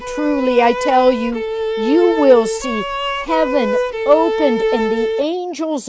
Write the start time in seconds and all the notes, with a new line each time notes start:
0.00 B4
1.33 A4
2.60 C#5
3.27 B4
3.91 A4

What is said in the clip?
truly I tell you, you will see heaven opened and the angels